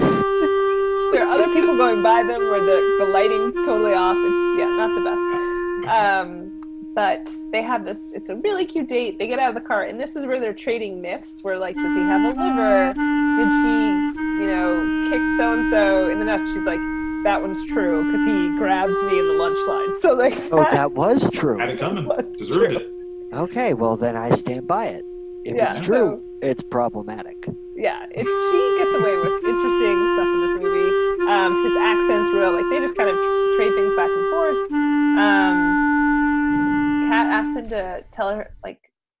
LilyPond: \new Staff \with { instrumentName = "clarinet" } { \time 4/4 \tempo 4 = 51 g'4 f'4 g'4 f'4~ | f'4 dis'2.~ | dis'2 d'8 c'8 d'4 | dis'2. d'4 |
g'4 f'2.~ | f'1 | g'4 f'4 g'8 f'4. | g'4. d'2~ d'8 | }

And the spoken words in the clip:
it's, there are other people going by them where the, the lighting's totally off. It's yeah, not the best. Um, but they have this. It's a really cute date. They get out of the car, and this is where they're trading myths. Where like, does he have a liver? Did she, you know, kick so and so in the nuts? She's like, that one's true because he grabbed me in the lunch line. So like, Oh, that was true. Had it coming. was Deserved true. it. Okay, well then I stand by it. If Yeah, it's true, so- it's problematic. yeah, it's she gets away with interesting stuff in this movie. Um, his accent's real, like they just kind of tr- trade things back and forth. Um, Kat asks him to tell her like